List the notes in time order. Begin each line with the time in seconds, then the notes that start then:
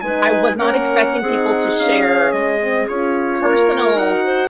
0.00 G#3 D#4 B4 G#5
0.55 A#3 C#4 A#4 F#5
1.21 C4 D#4 G#4
1.79 C#4 F5
2.05 C#4
2.32 G#3 D#5
2.60 C4
2.88 C#4 F4 C#5
3.42 A#3 A#4
3.94 D#4 F#4 F#5
4.24 C5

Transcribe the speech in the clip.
I was not expecting people to share personal